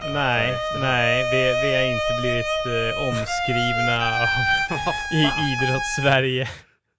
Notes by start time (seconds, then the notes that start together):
0.00 D#5
3.26 F5
4.00 G5
4.68 G#5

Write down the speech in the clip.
så här Nej, nej, vi, vi har inte blivit eh, omskrivna av i idrotts-Sverige.